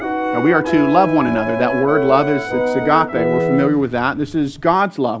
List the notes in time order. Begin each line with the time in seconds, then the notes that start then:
0.00 D#4 F#4 B4 F#5
0.64 E4 G#5
0.91 D#4
1.26 C#4 C#5
1.57 B3
1.87 A3 F#5
2.47 B3 D#4 B4
2.78 A4
3.07 E3 B3 G#4 E5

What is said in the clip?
Now, we are to love one another. That word love is it's agape. We're familiar with that. This is God's love.